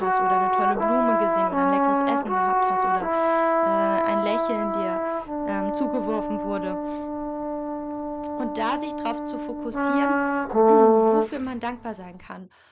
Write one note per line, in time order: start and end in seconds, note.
0.00 0.75 F#4
0.78 1.51 E4
1.51 2.26 C#4
2.26 3.01 F#4
3.01 5.25 E4
5.25 9.73 D4
9.73 10.48 C#4
10.52 11.27 A3